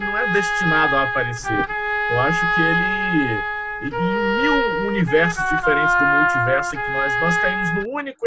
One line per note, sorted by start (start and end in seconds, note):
0.00 1.40 G#4
1.44 1.67 G4
1.67 3.91 G#4
3.91 5.03 A#4
5.06 5.34 G#4
5.36 5.61 F#4
5.61 6.73 F4
6.74 7.85 G#4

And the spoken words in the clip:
não é destinado a aparecer. Eu acho que ele em mil universos diferentes do multiverso em que nós nós caímos no único